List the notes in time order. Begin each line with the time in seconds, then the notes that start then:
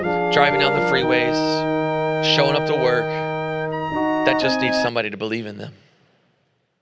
0.00 F3 D4 G#4 F5
0.49 G3 A#4
0.75 F3
0.98 D#3 D#4 G5
3.71 A#5
3.91 D#4 F#4 D#5
4.40 C4 D#4 G#5